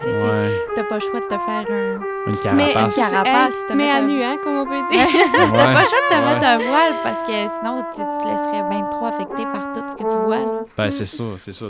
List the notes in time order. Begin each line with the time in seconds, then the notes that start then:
0.00 A#4
0.67 G#4
0.99 G4
1.30 F4
1.63 A#4
2.00 G4
2.63 G#4
3.30 G4
4.64 F4
6.31 D4
6.63 E4
7.96 D4
9.31 C#4
10.00 A3